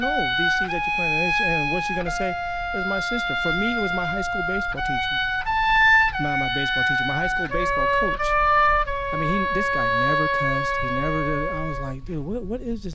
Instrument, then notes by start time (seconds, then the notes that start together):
oboe
0.00 F#5
0.68 G#5
2.05 F5
4.76 F#5
5.45 A5
6.12 F#5
7.49 C#5
8.18 D5
8.85 C#5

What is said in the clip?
know these seeds that you're planting. And, what's she gonna say? It was my sister. For me, it was my high school baseball teacher. My my baseball teacher, my high school baseball coach. I mean, he this guy never cussed. He never did. I was like, dude, what what is this